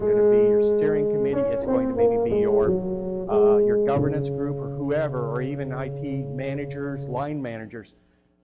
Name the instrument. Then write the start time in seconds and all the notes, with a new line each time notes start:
tuba
0.00 G#3
1.32 C#4
1.67 C4
1.96 A#3
2.30 G#3
2.66 F#3
3.28 G#3
3.95 C#3